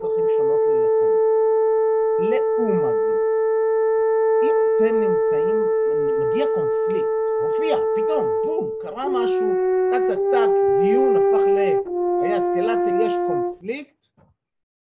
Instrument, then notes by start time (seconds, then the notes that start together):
horn
0.00 A4
9.03 F#4
10.14 G4
11.86 F4